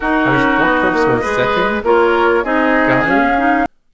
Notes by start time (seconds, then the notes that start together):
0.00 D#4 F#4 A#4
0.30 C#4
0.59 B3 D#5
0.92 A#3
1.21 G#3 G#4 B4
1.82 A#3 F4 A#4 C#5
2.43 C4 D#4 G#4 D#5
3.05 C#4 F5
3.37 D#4